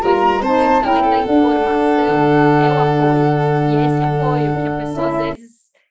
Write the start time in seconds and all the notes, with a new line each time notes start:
0.00 G3 F4 A#4 A#5
0.41 C4 D#4 C5 A5
0.83 C#4 E4 A#4 G5
1.02 A4
1.24 D4 F#5
2.07 D3
4.54 D4
4.93 C#4 E4 E5